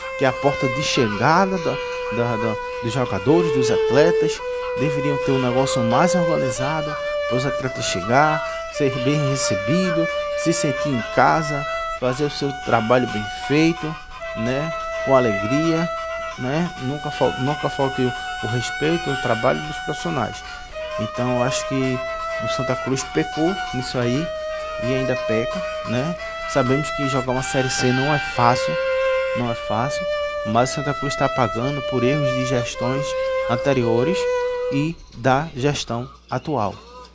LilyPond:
\new Staff \with { instrumentName = "violin" } { \time 4/4 \tempo 4 = 55 c''4 b'2 a'4 | b'4 c''4 d''4 e''4 | d''2 e''4 fis''4~ | fis''4 e''2 fis''4~ |
fis''2. dis''4 | e''4 fis''4 dis''2 | e''4 g''4 c''4 d''4 | e''4 d''4 c''4 b'4 | }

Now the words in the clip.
que é a porta de chegada da, da, da, dos jogadores, dos atletas. Deveriam ter um negócio mais organizado para os atletas chegar, ser bem recebido, se sentir em casa, fazer o seu trabalho bem feito, né? Com alegria, né? Nunca, fal nunca falte o, o respeito ao trabalho dos profissionais. Então, acho que o Santa Cruz pecou nisso aí e ainda peca, né? Sabemos que jogar uma série C não é fácil, não é fácil, mas Santa Cruz está pagando por erros de gestões anteriores e da gestão atual.